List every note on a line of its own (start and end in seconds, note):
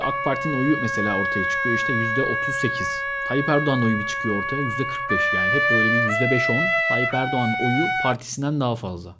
0.00 5.08 C#5
5.08 6.08 D5
6.08 7.10 E5
7.12 8.14 F#5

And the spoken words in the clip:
AK Parti'nin oyu mesela ortaya çıkıyor. İşte %38. Tayyip Erdoğan oyu bir çıkıyor ortaya %45 yani hep böyle bir %5-10 Tayyip Erdoğan oyu partisinden daha fazla.